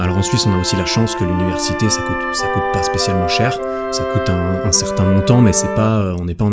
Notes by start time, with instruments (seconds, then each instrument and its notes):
0.00 bassoon F4, clarinet F4, oboe C5, flute A5
0.61 bassoon E4
1.19 bassoon D4, oboe D5
1.82 bassoon C4
2.35 bassoon B3, clarinet G4, flute G5
2.98 flute F5
3.56 bassoon C4, oboe C5, flute E5
4.71 bassoon G3, oboe B4, flute D5
5.30 oboe A4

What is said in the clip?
Alors en Suisse, on a aussi la chance que l'université, ça coûte ça coûte pas spécialement cher, ça coûte un, un certain montant, mais c'est pas, on n'est pas en